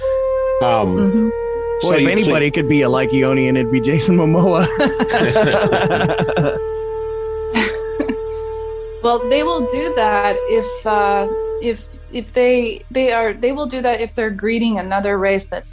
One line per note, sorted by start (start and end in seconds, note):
0.00 0.81 C5
0.81 2.48 A#4
2.49 9.16 A4
9.16 10.83 B4
10.84 11.68 A4